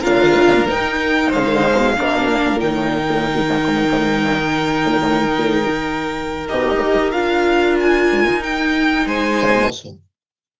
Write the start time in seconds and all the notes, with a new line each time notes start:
0.00 D4 F4 A#4 F5
0.65 D#4 G5
1.28 G#3 C5 F5
1.96 A#3 D4 A#4
2.59 D#3 D#4 G5
6.48 D#4 G4 D#5
7.11 D4 F4 F5
7.79 G#5
8.24 D#4
8.40 D#4 G5
9.05 G#3 C5 G#5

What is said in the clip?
sea, la interesante. gente- la gente ya no comía carne, la gente ya no esto, ya no necesitaba comer carne ni nada. Prácticamente todo era perfecto. ¿Entiendes? Qué hermoso.